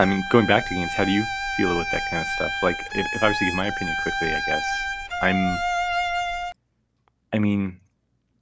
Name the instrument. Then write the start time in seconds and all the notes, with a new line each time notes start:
violin
0.00 G5
2.90 G#5
3.63 G5
5.10 F5